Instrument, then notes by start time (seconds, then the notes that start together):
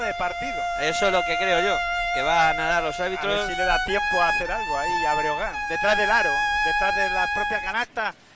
violin
0.00 F5
3.36 F#5
3.88 G#5
4.44 A5
5.53 G#5